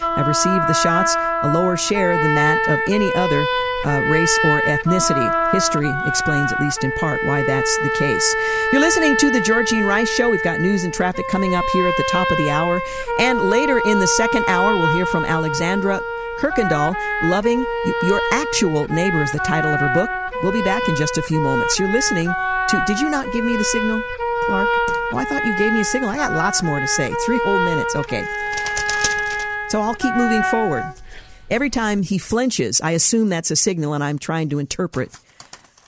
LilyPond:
\new Staff \with { instrumentName = "oboe" } { \time 4/4 \tempo 4 = 62 e'2 a'4 b'4 | a'4 e'4 fis'4 a'4~ | a'2.~ a'8 c''8~ | c''4. ais'2~ ais'8~ |
ais'4 fis'8 gis'8 ais'4. gis'8 | fis'4 b'4 ais'8 gis'8 fis'4 | b'4 ais'4 gis'4 fis'8 gis'8 | ais'4 gis'2 fis'4 | }